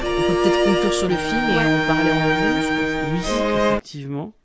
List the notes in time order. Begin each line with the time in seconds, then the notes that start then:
0.00 A#3 F4 D5 A#5
1.07 D#3 D#4 A#4 G5
3.22 G#3 C5 D#5